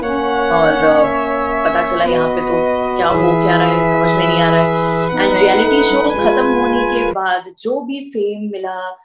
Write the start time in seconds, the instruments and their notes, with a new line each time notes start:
0.00 tuba A#3, saxophone C#4, flute C#5, violin F#5
1.03 violin E5
2.03 tuba B3, saxophone F#4, flute B4, violin D#5
3.08 tuba E3, saxophone G#4, violin E5
5.08 tuba B3, saxophone D#4, violin F#5
5.62 tuba A3
6.10 tuba G#3, saxophone F4, violin G#5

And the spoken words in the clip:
और uh, पता चला यहाँ पे तो क्या हो क्या रहा है समझ में नहीं आ रहा है। एंड रियलिटी शो खत्म होने के बाद जो भी फेम मिला